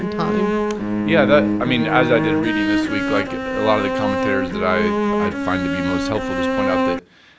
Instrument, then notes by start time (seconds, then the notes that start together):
cello
0.00 G#3
0.78 G#2
1.65 D#3
2.44 D#4
2.87 C#4
3.26 C4
4.51 G#3
5.32 C#4
6.16 C4